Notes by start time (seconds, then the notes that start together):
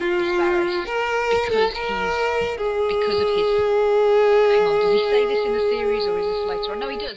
0.00 F4
0.86 A#4
1.49 A4
1.74 A#4
2.57 G#4